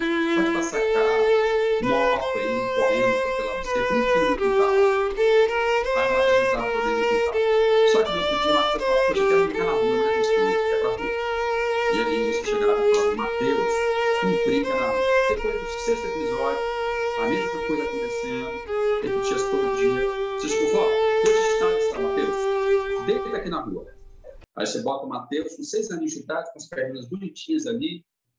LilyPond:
\new Staff \with { instrumentName = "violin" } { \time 4/4 \tempo 4 = 82 e'4 a'4. b'8 c''4~ | c''4 b'4 g'4 a'8 ais'8 | c''4 ais'4 a'4 d''4 | c''8 g'8 a'2 ais'4~ |
ais'4 gis'4 ais'2 | c''4 ais'2.~ | ais'4. gis'8 g'2 | a'2 g'2 | }